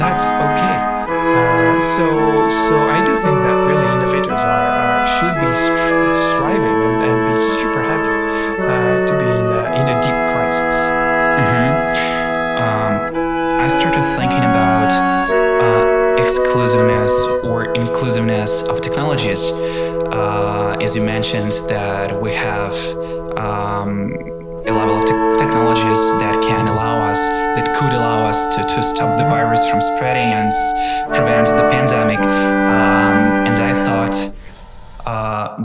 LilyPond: <<
  \new Staff \with { instrumentName = "flute" } { \time 4/4 \tempo 4 = 56 gis'4 b'4 cis''4 d''4 | e''4. d''8 cis''2 | dis''4 e''2.~ | e''16 gis''4 fis''4 e''4 dis''8.~ |
dis''16 e''2.~ e''8.~ | e''2. cis''4~ | cis''4 fis''2 f''4 | fis''4 d''4 b'2 | }
  \new Staff \with { instrumentName = "oboe" } { \time 4/4 dis'4 gis'4 a'2 | b'4 gis'4 a'2~ | a'4 gis'2.~ | gis'16 b'4 cis''2 b'8.~ |
b'1~ | b'2. a'4~ | a'1~ | a'4 fis'4 g'2 | }
  \new Staff \with { instrumentName = "clarinet" } { \time 4/4 b4 e'2 fis'4 | b4 e'2. | fis'4 b2.~ | b16 e'4 cis'4 fis'4.~ fis'16~ |
fis'16 gis'2.~ gis'8.~ | gis'2. e'4~ | e'4 d'2.~ | d'4 a4 d'2 | }
  \new Staff \with { instrumentName = "bassoon" } { \time 4/4 gis4 e4 a4 fis4 | gis4 e4 a4 gis4 | fis4 e2.~ | e8. cis8 fis4 ais4 b8.~ |
b16 e2.~ e8.~ | e2. a4~ | a4 d'2.~ | d'4 d4 g2 | }
>>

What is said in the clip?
that's okay. Uh, so, so I do think that really innovators are, are should be str- striving and, and be super happy uh, to be in a, in a deep crisis. Mm-hmm. Um, I started thinking about uh, exclusiveness or inclusiveness of technologies. Uh, as you mentioned, that we have um, a level of te- technologies that can mm-hmm. allow us, that could allow us to, to stop mm-hmm. the virus from spreading and s- prevent the pandemic. Um, and I thought uh,